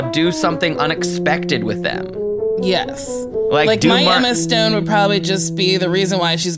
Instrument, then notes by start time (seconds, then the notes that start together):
tuba
0.01 E4
0.24 D#4
0.49 C#4
0.74 B3
0.95 F3
1.92 F#3
2.13 G#3
2.38 A3
2.60 B3
2.84 C#4
3.06 B3
3.32 A3
3.82 B3
4.29 E3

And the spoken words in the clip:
do something unexpected with them. Yes. Like, Like my Mar- Emma Stone would probably just be the reason why she's